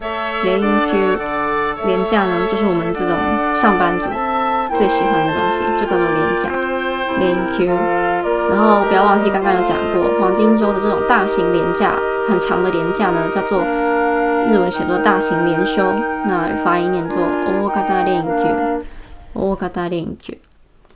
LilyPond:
<<
  \new Staff \with { instrumentName = "flute" } { \time 4/4 \tempo 4 = 102 e''4 fis''2 e''4~ | e''4 fis''4.~ fis''16 g''16 a''4 | g''4 a''4 g''2~ | g''4 f''4 d''4 dis''4 |
f''8 dis''8 d''4 dis''2~ | dis''2. f''4~ | f''4 g''2.~ | g''4 gis''4 g''4 f''4 | }
  \new Staff \with { instrumentName = "oboe" } { \time 4/4 cis''4 d''8 cis''8 d''4 cis''4~ | cis''4 d''2 e''4 | c''2 d''4 c''4~ | c''8 ais'8 a'4 ais'2 |
c''4 ais'2.~ | ais'1~ | ais'1~ | ais'1 | }
  \new Staff \with { instrumentName = "clarinet" } { \time 4/4 a'1~ | a'1 | e'4 f'2. | e'4 f'2 g'4 |
f'2 g'2~ | g'2. d'4~ | d'4 dis'2.~ | dis'4 f'4 dis'4 d'4 | }
  \new Staff \with { instrumentName = "bassoon" } { \time 4/4 a4 d'4 d4 a4~ | a4 d'2 c'4 | ais4 a4 ais4 c'4 | c4 f4 ais4 a8 g8 |
a4 ais4 dis2~ | dis2 dis'4 ais4~ | ais4 dis2. | dis'4 d'4 dis'4 ais4 | }
>>